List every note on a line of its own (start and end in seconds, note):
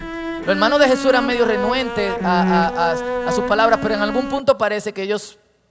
0.00 0.42 E4
0.46 0.88 D4
0.88 1.32 C#4
1.32 1.76 B3
1.76 2.20 A#3
2.20 2.64 F#3
2.64 3.51 B3
3.51 4.39 C#4